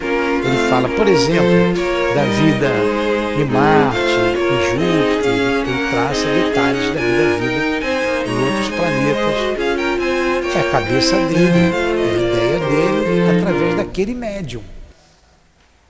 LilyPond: <<
  \new Staff \with { instrumentName = "violin" } { \time 4/4 \tempo 4 = 138 ais'4 f''4 ais'4 c''4 | cis''4 dis''4 c''2 | gis'4 f''4 cis''4 dis''4 | f''4 fis''4 dis''4 f''8 fis''8 |
gis''4 g''4 gis''4 ais''4 | gis''4 dis''4 f''8 g''8 gis''4 | g''2 gis''8 g''8 f''8 dis''8 | d''4 c''2 ais'4 | }
  \new Staff \with { instrumentName = "violin" } { \time 4/4 f'2~ f'8 ais'8 a'4 | ais'2 gis'2 | dis'4 c''4 ais'4 gis'4~ | gis'4 ais'4 gis'2 |
ais'2 c''4 cis''4 | c''2 gis'8 ais'8 c''4 | cis''4 c''2.~ | c''8 ais'4. a'4 f'4 | }
  \new Staff \with { instrumentName = "viola" } { \time 4/4 cis'4 c'4 cis'4 f'4~ | f'4 dis'2. | c'4 f'2 dis'4 | cis'2 dis'4 cis'8 dis'8 |
f'4 dis'2.~ | dis'4 gis'8 fis'8 f'2~ | f'4 e'4 f'8 e'8 f'4~ | f'4 g'4 f'8 dis'8 d'4 | }
  \new Staff \with { instrumentName = "cello" } { \time 4/4 ais4 a4 ais4 f4 | ais4 g4 gis2 | gis,4 a4 ais4 c'4 | cis'4 ais4 c'4 cis'4 |
d'4 dis'4 c'8 ais8 gis8 g8 | gis2 cis'4 c'4 | ais4 c'4 f4 a4 | ais4 dis4 f4 ais,4 | }
>>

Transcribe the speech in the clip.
Ele fala, por exemplo, da vida em Marte, em Júpiter, ele, ele traça detalhes dali da vida em outros planetas, é a cabeça dele, é a ideia dele através daquele médium.